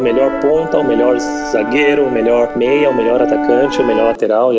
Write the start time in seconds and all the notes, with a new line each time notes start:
0.00 C#4 E4 A4 E5
0.52 D4 F#5
1.56 D3
2.09 D4
2.61 C#4 E4 A5
3.13 D4 F#5
3.62 B3 B4 G#5